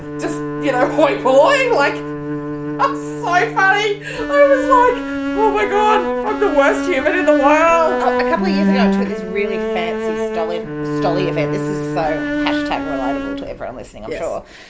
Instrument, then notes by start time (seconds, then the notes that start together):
cello
0.00 D3
4.16 D4
4.89 C#4
5.58 B3
6.27 C#4
6.97 D4
7.69 B3
8.35 G3
9.08 A3
10.64 D3
12.05 D4
12.73 C#4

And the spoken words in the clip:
just you know, hoi polloi. Like, that's so funny. I was like, oh my god, I'm the worst human in the world. Oh, a couple of years ago, I went to this really fancy Stoli, Stoli event. This is so hashtag relatable to everyone listening, I'm Yes. sure.